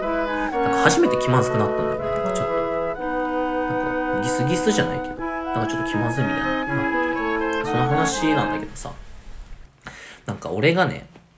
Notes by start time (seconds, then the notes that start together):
0.00 G#3 E4 B4 E5
0.26 D#4 G#5
0.49 A#3 C#4 C#5 F#5
0.98 B3 F#4 B4 D#5
1.47 A3
1.97 G#3 G#4 E5
2.22 F#3
2.46 E3
2.94 B3 D#4 F#5
5.17 E4 G#5
5.44 F#5
5.66 G#5
5.90 D#4
6.15 C#4 D#4 D#5
6.43 C4
6.66 C#4 E4 G#4
6.90 B3
7.14 A3 C#5
7.40 C5
7.62 D#4 D#5 F#5
7.87 C#4 C#5
8.11 G#3 D#4 C5 G#5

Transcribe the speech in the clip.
なんか初めて気まずくなったんだよね、なんかちょっと。なんかギスギスじゃないけど。なんかちょっと気まずいみたいな、なって。その話なんだけどさ、なんか俺がね、